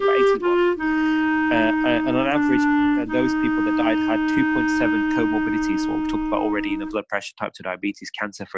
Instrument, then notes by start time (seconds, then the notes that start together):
clarinet
0.00 G4
0.40 F4
0.76 D#4
2.30 D4
3.06 D#4